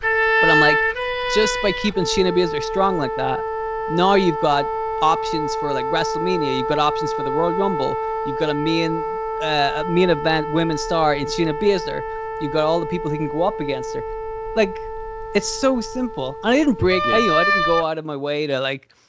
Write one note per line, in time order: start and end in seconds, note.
0.02 0.94 A4
0.94 1.90 B4
1.93 16.89 A4
16.89 17.83 D5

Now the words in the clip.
But I'm like, just by keeping Shayna Baszler strong like that, now you've got options for like WrestleMania. You've got options for the Royal Rumble. You've got a main uh, a main event women's star in Shayna Baszler. You've got all the people who can go up against her. Like, it's so simple. And I didn't break. Yeah. I, you know, I didn't go out of my way to like